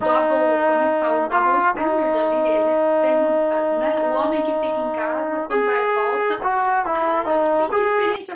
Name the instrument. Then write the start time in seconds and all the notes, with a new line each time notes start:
trombone
0.00 D#4
1.31 F4
1.75 D#4
5.50 G#4
6.43 F#4
6.85 E4
7.25 D#4
7.71 G#4